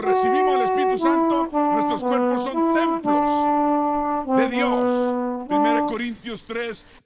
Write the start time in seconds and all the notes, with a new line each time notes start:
0.00 F#4
0.97 E4
1.49 D4
1.98 B3
2.50 E4
3.01 D4
4.25 C4
4.49 B3
5.46 D4